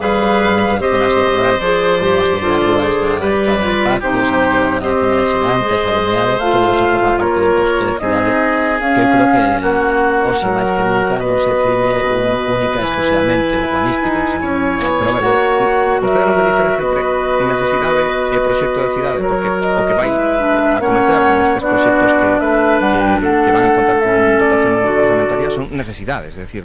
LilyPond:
<<
  \new Staff \with { instrumentName = "flute" } { \time 4/4 \tempo 4 = 75 f''4 dis''4 d''2~ | d''4 c''4 dis''2 | f''4 cis''4 dis''4 f''4 | fis''2 dis''2 |
gis''2. fis''4 | e''4 dis''2. | cis''8 dis''8 e''4 fis''4 d''4 | e''8 fis''16 g''16 fis''4 e''8 d''4. | }
  \new Staff \with { instrumentName = "oboe" } { \time 4/4 b'4 c''2. | b'4 g'4 c''2~ | c''4 ais'4 gis'2 | fis'4 ais'4 b'2~ |
b'2 cis''2 | ais'4 b'2. | ais'4 b'4 cis''4 fis'4 | b'4 a'2. | }
  \new Staff \with { instrumentName = "clarinet" } { \time 4/4 gis'4 g'4 gis'8 g'8 f'8 gis'8 | g'8 f'8 dis'4 g'4 gis'4 | f'2 dis'4 cis'4~ | cis'4 fis'2. |
e'2. fis'4~ | fis'1~ | fis'4 e'8 d'8 cis'4 d'4~ | d'2 cis'4 fis'4 | }
  \new Staff \with { instrumentName = "bassoon" } { \time 4/4 g4 c'4 f4 d4 | g4 c4 c'4 gis4 | a4 ais4 c'4 cis'4 | ais4 fis4 b4 b,4 |
e4 e'8 dis'8 cis'8 b8 ais4 | fis4 b2. | fis4 gis4 ais4 b4 | a8 g8 a2 d4 | }
>>